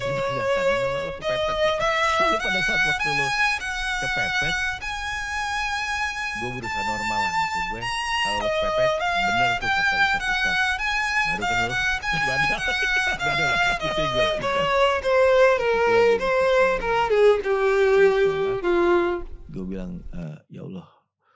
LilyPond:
\new Staff \with { instrumentName = "violin" } { \time 4/4 \tempo 4 = 100 cis''2 dis''4 e''4 | fis''4 gis''4 fis''2 | gis''2. a''4~ | a''4 ais''4 dis''4 f''4 |
g''4 fis''4 gis''4 f''8 fis''8 | gis''4 fis''4 f''4 dis''4 | cis''4 c''4 ais'4 c''4 | ais'8 gis'8 g'2 f'4 | }